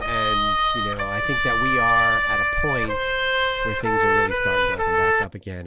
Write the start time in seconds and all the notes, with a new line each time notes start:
0.00 D#5
0.98 D5
2.87 C5
3.84 A4
4.29 B4
4.77 A4